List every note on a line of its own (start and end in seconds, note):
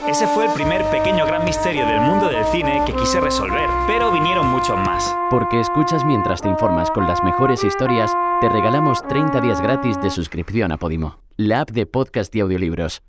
0.00 0.57 D4
0.57 1.74 D#4
1.75 2.32 D4
2.32 2.61 D#4
2.61 2.90 D4
2.90 3.48 C4
3.48 6.39 F4
6.42 6.97 D#4
6.97 7.56 F4
7.57 7.85 G4
7.85 9.02 F4
9.02 10.19 C#4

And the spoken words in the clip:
Ese fue el primer pequeño gran misterio del mundo del cine que quise resolver, pero vinieron muchos más. Porque escuchas mientras te informas con las mejores historias, te regalamos 30 días gratis de suscripción a Podimo, la app de podcast y audiolibros.